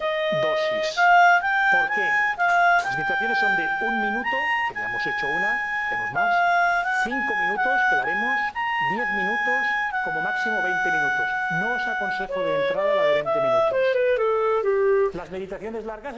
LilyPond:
\new Staff \with { instrumentName = "clarinet" } { \time 4/4 \tempo 4 = 127 dis''2 f''4 g''4 | gis''4 f''4 g''2~ | g''4 ais''4 gis''2~ | gis''4 f''4. fis''8 gis''4 |
fis''4 gis''4 ais''4 gis''4~ | gis''4 fis''2.~ | fis''2 cis''4 d''4 | e''4 c''8 b'8 a'4 g'4 | }